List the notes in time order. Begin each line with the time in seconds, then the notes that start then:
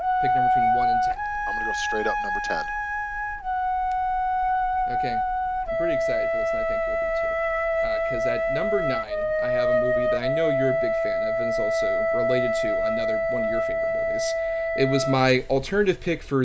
0.00 F#5
1.15 G#5
3.40 F#5
5.66 E5
9.06 D#5
10.20 E5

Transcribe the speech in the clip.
pick number between one and ten. I'm gonna go straight up number ten. Okay, I'm pretty excited for this, and I think you'll be too because uh, at number nine, I have a movie that I know you're a big fan of, and is also related to another one of your favorite movies. It was my alternative pick for